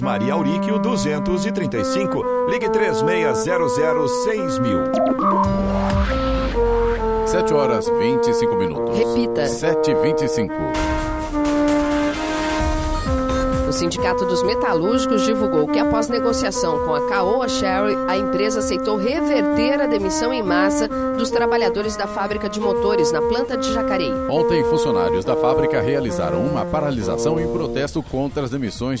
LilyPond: \new Staff \with { instrumentName = "bassoon" } { \time 4/4 \tempo 4 = 69 g2 c'8 b8 a4 | b4 c'4 g4 c'8 ais8 | a4 ais4 ais,4 dis4 | dis'4 d'4 dis'4 c'4 |
b4 c'4 d'8 c'8 b4 | c'2 d'4 dis'8 d'8 | c'8 ais8 gis4 ais4 c'4 | ais4 dis4 f4 ais,4 | }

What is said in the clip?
Maria Auríquio 235, ligue 3600 6000. 7 horas 25 minutos. Repita. 7h25. O Sindicato dos Metalúrgicos divulgou que, após negociação com a Caoa Sherry, a empresa aceitou reverter a demissão em massa dos trabalhadores da fábrica de motores na planta de Jacareí. Ontem, funcionários da fábrica realizaram uma paralisação em protesto contra as demissões